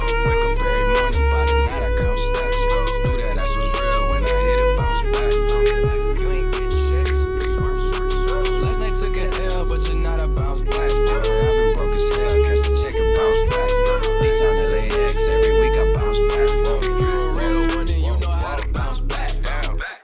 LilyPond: \new Staff \with { instrumentName = "violin" } { \time 4/4 \tempo 4 = 107 ais'4 b'4 ais'4 b'4~ | b'2 cis''4. b'8~ | b'8 ais'8 gis'2 fis'4~ | fis'1~ |
fis'2. gis'4 | a'4 gis'2 a'4 | b'4 a'4. gis'8 a'4~ | a'8 gis'4. fis'4 e'4 | }